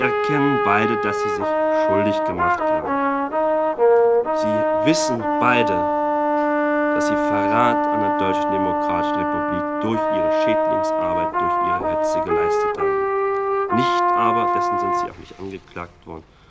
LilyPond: \new Staff \with { instrumentName = "trombone" } { \time 4/4 \tempo 4 = 127 gis'2. dis'4~ | dis'4 f'8 dis'8 cis'4 dis'4 | ais4 dis'2 d'4~ | d'1~ |
d'1~ | d'4 dis'2. | f'4 dis'4 gis'4 g'4~ | g'4 f'2. | }